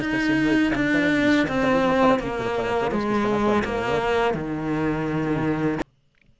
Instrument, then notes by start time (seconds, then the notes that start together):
cello
0.00 D#4
0.75 D4
1.47 C4
2.19 A#3
2.91 G#3
3.64 A#3
4.34 D#3